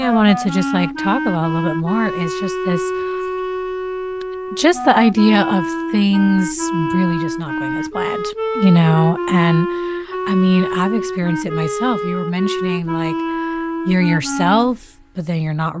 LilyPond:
\new Staff \with { instrumentName = "clarinet" } { \time 4/4 \tempo 4 = 131 ais8 b8 cis'4 dis'4 e'4 | fis'1~ | fis'2~ fis'16 b4 e'8.~ | e'4~ e'16 dis'4 e'4.~ e'16~ |
e'16 dis'4 gis'4 a'4 gis'16 fis'8 | f'2 fis'2~ | fis'8 dis'8 gis'2 fis'4 | e'2~ e'8 d'8 cis'4 | }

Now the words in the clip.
I wanted to just like talk about a little bit more is just this, just the idea of things really just not going as planned, you know? And I mean, I've experienced it myself. You were mentioning like you're yourself, but then you're not